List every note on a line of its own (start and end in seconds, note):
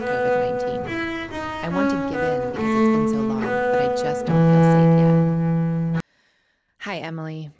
0.00 0.86 B3
0.87 1.30 E4
1.31 1.71 D#4
1.71 2.12 C#4
2.12 2.55 B3
2.57 3.42 A3
3.44 4.28 B3
4.28 5.99 E3